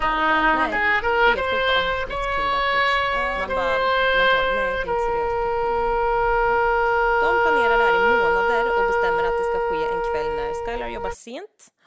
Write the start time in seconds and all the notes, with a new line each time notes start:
0.00 D#4
0.71 G#4
1.02 A#4
1.36 C5
2.09 C#5
3.48 C5
4.86 A#4